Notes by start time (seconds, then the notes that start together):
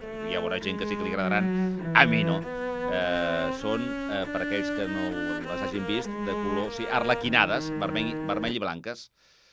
0.00 A3
0.63 G#3
1.18 F#3
1.83 E3
2.42 B3
3.02 C4
3.59 C#4
4.25 D4
4.84 D#4
5.12 D4
5.44 C4
5.76 A#3
6.04 G#3
6.64 A#3
7.25 D#3